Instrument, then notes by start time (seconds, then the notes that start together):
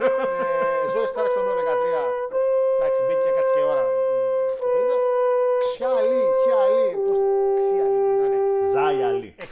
horn
0.00 C5
1.14 B4
2.31 C5
4.59 B4
5.80 C5
6.92 G4